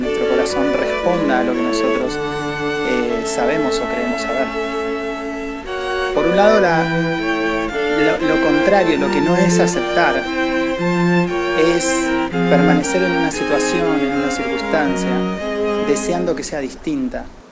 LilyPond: <<
  \new Staff \with { instrumentName = "violin" } { \time 4/4 \tempo 4 = 117 d''2. cis''4 | fis''2 e''2~ | e''2. fis''4 | d''4 g''2 f''4 |
g''4 a''2 g''4~ | g''4 a''4 g''2 | f''4 g''4 gis''4 f''4~ | f''4 dis''2. | }
  \new Staff \with { instrumentName = "violin" } { \time 4/4 a'4 b'2 a'4~ | a'1~ | a'2. cis''4 | b'2 cis''4 a'4 |
c''4. ais'8 c''8 a'8 d''4 | c''2 cis''4 c''8 ais'8 | gis'4 ais'4 gis'2 | ais'2 gis'2 | }
  \new Staff \with { instrumentName = "viola" } { \time 4/4 fis'2 e'2 | d'2 cis'2~ | cis'2. fis'4~ | fis'4 e'2 d'4 |
e'4 f'2. | e'4 f'2 e'4 | c'4 cis'4 dis'4 cis'4~ | cis'2 c'2 | }
  \new Staff \with { instrumentName = "cello" } { \time 4/4 d'8 cis'8 b8 a8 gis4 a4 | d2 a2~ | a2. ais4 | b4 e4 a4 d'4 |
c'8 ais8 a8 g8 f4 ais4 | c'4 f4 ais4 c'4 | f4 ais4 c'4 cis'8 c'8 | ais8 gis8 fis4 gis2 | }
>>